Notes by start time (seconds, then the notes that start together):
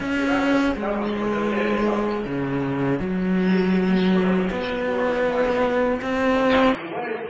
0.00 C#4
0.75 G#3
2.25 C#3
2.99 F#3
4.50 B3
6.01 C4